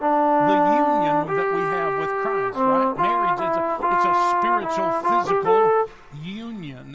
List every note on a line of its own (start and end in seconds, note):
0.00 1.26 D4
1.27 2.53 G4
2.53 2.95 C4
2.97 3.37 F4
3.37 3.79 E4
3.81 4.61 F4
4.61 5.03 E4
5.03 5.24 F4
5.26 5.45 G4
5.45 5.86 A4